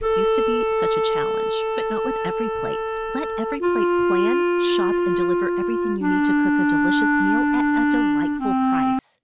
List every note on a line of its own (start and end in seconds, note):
0.01 3.59 A4
3.59 5.99 F4
6.00 8.39 D4
8.39 8.99 C4